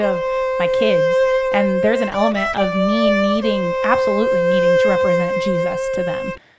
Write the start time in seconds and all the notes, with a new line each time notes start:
0.00 C5
2.13 D5
2.35 E5
2.57 D5
3.41 C5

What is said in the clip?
of my kids, and there's an element of me needing, absolutely needing to represent Jesus to them.